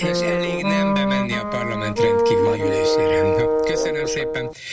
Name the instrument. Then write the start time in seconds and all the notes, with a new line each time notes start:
bassoon
0.00 F3
0.61 G3
1.30 G#3
1.95 A#3
2.56 D#3